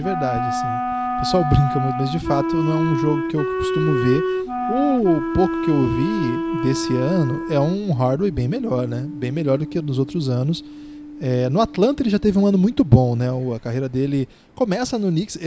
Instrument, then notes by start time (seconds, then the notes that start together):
clarinet
0.00 B3
2.22 E4
3.34 F#4
4.44 B3
5.02 E4
7.77 D4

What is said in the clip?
verdade, assim. Pessoal brinca muito, mas de fato não é um jogo que eu costumo ver. O pouco que eu vi desse ano é um hardware bem melhor, né? Bem melhor do que dos outros anos. É, no Atlanta ele já teve um ano muito bom, né? A carreira dele começa no Knicks.